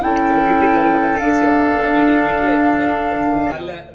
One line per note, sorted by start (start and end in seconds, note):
0.00 1.20 C#4
0.00 1.18 E4
0.00 3.52 A4
0.00 1.19 G5
1.19 3.52 D4
1.19 3.52 F5